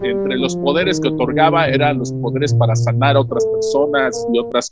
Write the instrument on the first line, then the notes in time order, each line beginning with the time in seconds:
tuba
0.00 G3
0.38 F3
0.81 D#3
1.23 D3
1.65 C3
2.46 A#2
3.30 A3
4.12 A#3